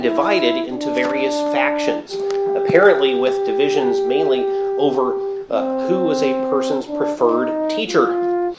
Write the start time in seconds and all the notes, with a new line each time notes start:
0.00 E4
0.70 D4
2.09 G4
5.48 C4
6.87 D4
7.17 D#4
7.87 F4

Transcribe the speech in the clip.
divided into various factions, apparently with divisions mainly over uh, who was a person's preferred teacher.